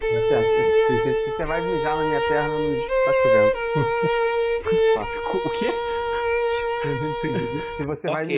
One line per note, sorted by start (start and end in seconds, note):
0.01 1.44 A4
1.46 2.88 A#4
2.88 3.54 C5
3.54 4.61 A#4
4.64 5.00 A4
5.01 7.84 A#4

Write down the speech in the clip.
É, se- se se você vai mijar na minha perna, não diz que tá chovendo. O quê? Eu não entendi. Se você vai Ok.